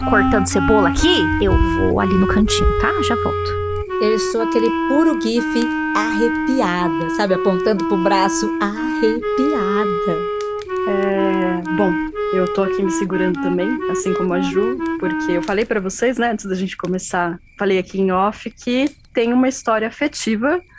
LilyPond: \new Staff \with { instrumentName = "clarinet" } { \time 4/4 \tempo 4 = 124 c'4 cis'4 dis'4 e'4 | fis'4 gis'2. | fis'4 e'2 dis'4~ | dis'2 e'4 fis'4 |
e'2 dis'4 gis'4~ | gis'2 fis'4 e'4 | dis'4 gis'4 fis'8 e'8 dis'8 cis'8 | dis'8 fis'8 gis'8 cis'8 fis'8 e'8 dis'4 | }